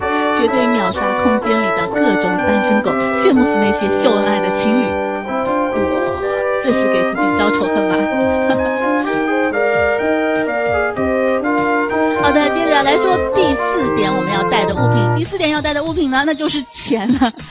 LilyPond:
<<
  \new Staff \with { instrumentName = "trumpet" } { \time 4/4 \tempo 4 = 126 d''4 e''4 d''4 e''4 | fis''4 g''4 e''4 fis''4 | g''1~ | g''4 d''4 dis''4 f''4 |
g''2 gis''4 g''4 | f''4 g''4 f''4 dis''4 | f''4 g''2 f''8 dis''8 | d''4 c''2 ais'4 | }
  \new Staff \with { instrumentName = "horn" } { \time 4/4 a'2 b'4 a'4~ | a'4 b'4 c''8 b'8 a'4 | b'2. c''4~ | c''4 b'4 c''4 ais'4~ |
ais'4 c''2 ais'8 c''8 | d''4 dis''4 d''4 c''4 | ais'2 dis''8 d''8 c''4~ | c''8 ais'4. a'4 f'4 | }
  \new Staff \with { instrumentName = "trombone" } { \time 4/4 fis'4 e'4 fis'4 e'4 | d'2 g'4 d'4~ | d'2. e'8 f'8 | g'2. f'4 |
dis'2~ dis'8 f'8 g'8 gis'8 | ais'2~ ais'8 gis'8 g'4 | f'4 dis'8 f'8 g'4 c'4 | d'8 f'8 g'8 c'8 f'8 dis'8 d'4 | }
  \new Staff \with { instrumentName = "tuba" } { \time 4/4 d'4 cis'4 b4 cis'4 | d'4 b4 c'4 d'4 | g2. c'8 d'8 | dis'8 f'8 g'4 c'4 d'4 |
dis'4 c'4. d'8 dis'4 | gis4 dis'4 ais4 c'4 | d'4 dis'8 d'8 c'8 ais8 a4 | ais4 dis4 f4 ais,4 | }
>>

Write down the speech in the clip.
绝对秒杀空间里的各种单身狗，羡慕死那些秀恩爱的情侣。我这是给自己招仇恨吗？好的，接着来说第四点我们要带的物品。第四点要带的物品呢， 那就是钱了，